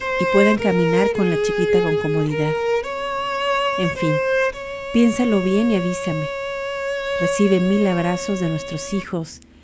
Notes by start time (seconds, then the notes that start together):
0.00 C5
0.57 A#4
1.13 G#4
2.30 A#4
2.83 C#5
3.95 C5
4.52 C#5